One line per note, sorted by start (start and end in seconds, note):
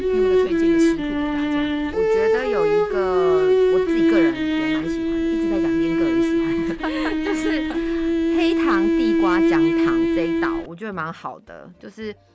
0.00 0.48 F#4
0.48 0.97 E4
0.97 1.92 D4
1.92 2.41 A4
2.42 2.90 G#4
2.90 3.86 F#4
3.86 4.33 E4
4.33 4.81 D#4
4.83 6.77 E4
6.79 7.72 D#4
7.72 10.63 E4